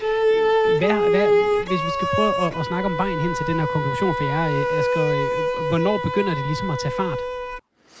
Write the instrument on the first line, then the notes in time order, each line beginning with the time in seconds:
violin
0.00 A4
0.81 G#4
1.66 C#5
2.52 B4